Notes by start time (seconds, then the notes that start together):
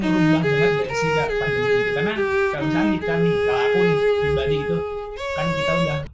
0.02 D#4
0.42 G#4
0.88 A#4
1.29 G#4
2.15 G4
2.59 D#4
3.00 G#4
5.17 C#5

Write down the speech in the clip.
rubah banget gak sih kak pandemi gitu karena kalau misalnya kita nih kalau aku nih pribadi gitu kan kita udah